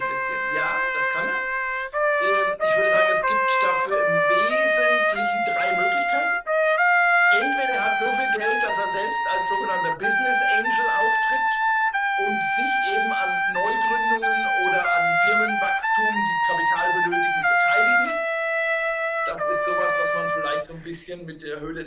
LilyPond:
\new Staff \with { instrumentName = "trumpet" } { \time 4/4 \tempo 4 = 93 c''2. d''4 | dis''4 c''4 d''4 dis''4 | f''2 dis''8 f''4 g''8~ | g''4 gis''8 ais''2 g''8~ |
g''8 a''2 g''4.~ | g''4 a''4 g''4 f''4 | g''8 a''8 ais''4 a''8 g''8 f''4 | e''2 d''2 | }